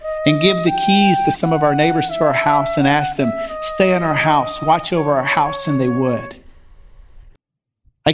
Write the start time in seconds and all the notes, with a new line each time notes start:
0.00 D#5
0.66 G5
1.41 F#5
2.09 E5
2.79 F#5
3.17 E5
3.47 D#5
4.94 C#5